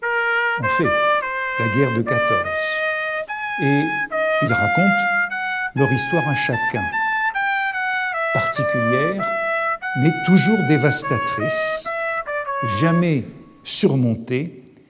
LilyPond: \new Staff \with { instrumentName = "trumpet" } { \time 4/4 \tempo 4 = 147 ais'4. c''8 d''4 c''4~ | c''4 d''4 dis''2 | gis''2 dis''4 f''4~ | f''4 fis''4 gis''2 |
a''8 gis''8 a''4 g''4 fis''4 | e''4 d''4. e''4. | fis''2. cis''4 | dis''4 e''4 d''8 cis''4. | }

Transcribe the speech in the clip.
ont fait la guerre de 14 et ils racontent leur histoire à chacun, particulière, mais toujours dévastatrice, jamais surmontée,